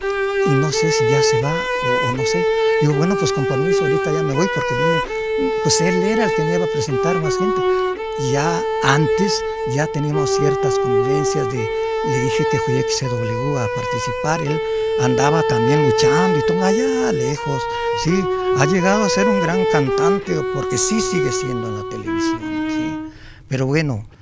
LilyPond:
\new Staff \with { instrumentName = "violin" } { \time 4/4 \tempo 4 = 83 g'4 a'4 b'4 a'4 | g'2 b'4 a'4~ | a'4. g'8 fis'4 a'4~ | a'2 g'2 |
a'2 b'2 | a'1 | ais'4 fis'4 b'4 a'8 g'8 | fis'2~ fis'8 e'8 dis'4 | }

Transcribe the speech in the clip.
y no sé si ya se va o, no sé. Digo, bueno, pues con permiso, ahorita ya me voy porque vine, pues él era el que me iba a presentar más gente. Ya antes ya teníamos ciertas convivencias de, le dije que fui a XCW a participar, él andaba también luchando y todo allá lejos, sí, ha llegado a ser un gran cantante porque sí sigue siendo en la televisión, sí, pero bueno,